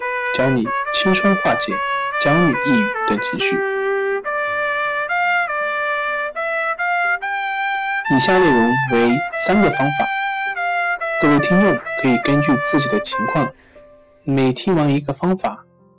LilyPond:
\new Staff \with { instrumentName = "trumpet" } { \time 4/4 \tempo 4 = 142 b'4. cis''8 d''2 | cis''4 d''4 b'4 a'8 b'8 | g'2 d''2 | f''4 d''2 e''4 |
f''4 g''2 a''4~ | a''4 g''8 f''8 e''8 f''8 g''4~ | g''4 f''4 e''4 d''4 | e''8 f''8 d''2 c''4 | }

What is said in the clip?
教你轻松化解焦虑、抑郁等情绪。以下内容为三个方法，各位听众可以根据自己的情况，每听完一个方法，